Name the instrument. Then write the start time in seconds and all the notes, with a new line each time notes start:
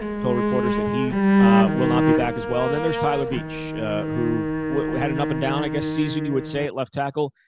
cello
0.00 G#3
1.11 G3
1.66 D#3
2.20 A#3
3.35 D#3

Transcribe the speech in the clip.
told reporters that he uh, will not be back as well. And then there's Tyler Beach, uh, who w- had an up and down, I guess, season, you would say, at left tackle.